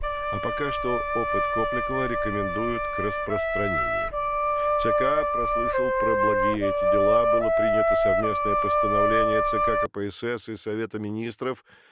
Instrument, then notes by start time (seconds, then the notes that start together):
flute
0.01 D5
3.28 E5
4.11 D5
5.72 C5
6.60 D5
7.40 E5
8.22 D5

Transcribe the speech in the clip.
А пока что опыт Копликова рекомендуют к распространению. ЦК прослышал про благие эти дела, было принято совместное постановление ЦК КПСС и Совета министров